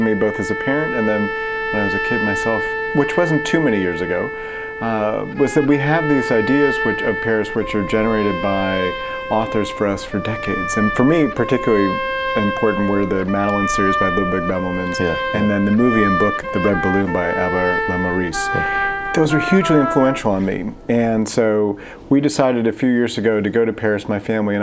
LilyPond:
\new Staff \with { instrumentName = "oboe" } { \time 4/4 \tempo 4 = 95 a'1~ | a'1~ | a'8 gis'8 a'2. | c''1 |
d''2 c''2~ | c''4 d''2 c''4~ | c''4 d''4 c''8 g'8 a'4~ | a'4 g'4. f'8 e'4 | }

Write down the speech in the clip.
me both as a parent and then when I was a kid myself, which wasn't too many years ago, uh, was that we have these ideas which, of Paris which are generated by authors for us for decades. And for me, particularly important were the Madeline series by Ludwig Bemelmans, yeah, and yeah. then the movie and book The Red Balloon by Albert Lamorisse. Yeah. Those were hugely influential on me. And so we decided a few years ago to go to Paris, my family and